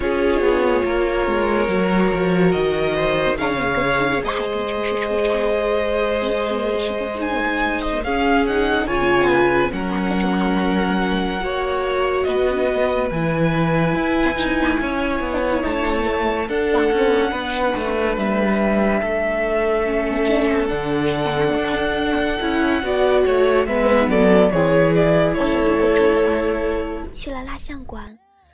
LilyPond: <<
  \new Staff \with { instrumentName = "violin" } { \time 4/4 \tempo 4 = 71 cis''2. dis''4 | f''4 dis''2.~ | dis''8 gis''8. dis''16 f''8 fis''8 gis''4 fis''8~ | fis''2~ fis''8 dis''4 gis''8~ |
gis''2~ gis''8 a''4 fis''8~ | fis''4. e''2~ e''8~ | e''8 fis''2.~ fis''8 | e''8 d''8 cis''8 d''8 cis''2 | }
  \new Staff \with { instrumentName = "violin" } { \time 4/4 gis'4 ais'2~ ais'8 c''8 | cis''4 c''2.~ | c''4. gis'4 cis''8 b'8 ais'8~ | ais'4. cis''4 b'4.~ |
b'4. cis''2 a'8~ | a'8 b'2 a'4.~ | a'2. d''8 cis''8 | b'8 a'8 gis'4 a'2 | }
  \new Staff \with { instrumentName = "viola" } { \time 4/4 f'2 fis'2 | gis'1~ | gis'8 dis'4 cis'8 dis'8 f'4 cis'8~ | cis'4. fis'2 e'8~ |
e'2.~ e'8 d'8~ | d'2.~ d'8 cis'8~ | cis'8 d'2 e'8 fis'4 | b4 e'2. | }
  \new Staff \with { instrumentName = "cello" } { \time 4/4 cis'8 b8 ais8 gis8 fis8 f8 dis4 | cis4 gis2.~ | gis4. cis'4 cis4 fis8~ | fis4. ais4 b4 e8~ |
e8 e'8 dis'8 cis'8 b8 a4 d'8 | cis'8 b8 a8 g4 a4.~ | a8 d4 d'4 cis'8 b8 a8 | gis8 fis8 e4 a2 | }
>>